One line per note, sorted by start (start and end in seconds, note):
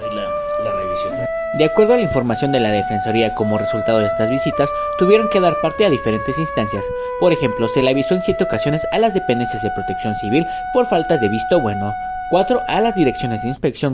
0.00 1.10 D5
1.10 2.23 E5
2.26 3.39 F#5
3.39 4.51 E5
4.51 5.63 D5
5.63 6.76 C#5
6.76 7.89 B4
7.91 9.05 E5
9.05 13.56 F#5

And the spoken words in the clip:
ahí la revisión. De acuerdo a la información de la Defensoría como resultado de estas visitas, tuvieron que dar parte a diferentes instancias. Por ejemplo, se le avisó en siete ocasiones a las dependencias de protección civil por faltas de visto bueno. 4 a las direcciones de inspección